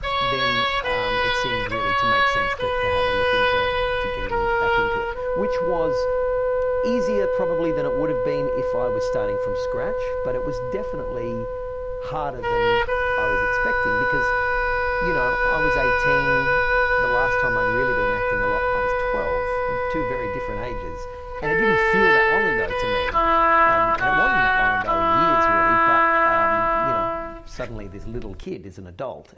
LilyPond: \new Staff \with { instrumentName = "oboe" } { \time 4/4 \tempo 4 = 70 cis''4 b'4 cis''4 b'4~ | b'4 ais'4 b'2~ | b'1~ | b'2~ b'8 ais'8 b'4~ |
b'1~ | b'1~ | b'4 a'4. b'8 e'4 | fis'4 e'2. | }